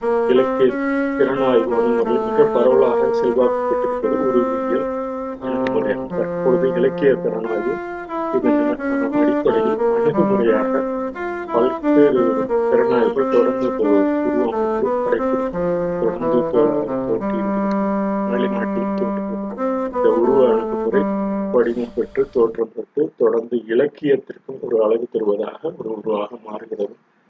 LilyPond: \new Staff \with { instrumentName = "bassoon" } { \time 4/4 \tempo 4 = 89 ais8 c'8 cis'4 c'8 ais8 a4 | ais4 b4 c'2 | c4 f2 f'4 | e'8 d'8 cis'8 d'8 a8 ais8 g8 c'8~ |
c'8 f'8 e'8 d'8 c'8 ais4 c'8~ | c'8 d'4 a8 b8 c'8 f4 | e8 d8 c8 g2~ g8~ | g4 c'8 b8 a4 g4 | }